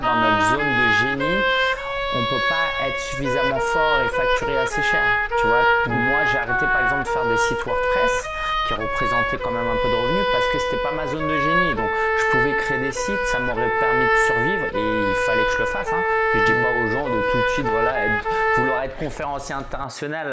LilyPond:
\new Staff \with { instrumentName = "oboe" } { \time 4/4 \tempo 4 = 102 dis'4 gis'4 c''4 cis''4~ | cis''4. b'8 ais'4 b'8 ais'8 | gis'4 ais'4 gis'4 fis'4 | ais'4 b'4 dis''4 cis''4 |
b'2. cis''4 | a'2 b'4 a'4~ | a'4 b'2 a'4~ | a'4 b'4 a'8 gis'8 a'4 | }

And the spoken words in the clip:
dans notre zone de génie on peut pas être suffisamment fort et facturer assez cher. Tu vois, mm. moi j'ai arrêté par exemple de faire des sites WordPress qui représentaient quand même un peu de revenus parce que c'était pas ma zone de génie. Donc je pouvais créer des sites, ça m'aurait permis de survivre et il fallait que je le fasse. Hein. Je dis mm. pas aux gens de tout de suite voilà être, vouloir être conférencier international